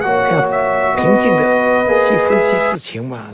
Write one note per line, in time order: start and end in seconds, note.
0.00 0.95 A#3
0.00 1.85 F#4
0.00 0.94 C#5
0.00 0.45 F#5
0.51 0.96 E5
0.94 1.86 B3
0.94 2.75 B4
0.94 2.28 D#5
1.86 2.31 A#3
1.86 2.75 G#4
2.28 2.75 G#3
2.28 2.74 E5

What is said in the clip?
要平静的。”去分析事情嘛？